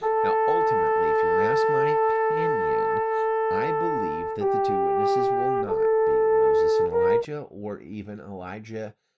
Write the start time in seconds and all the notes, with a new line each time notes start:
0.01 A4
4.40 G4
5.67 A4
6.92 A#4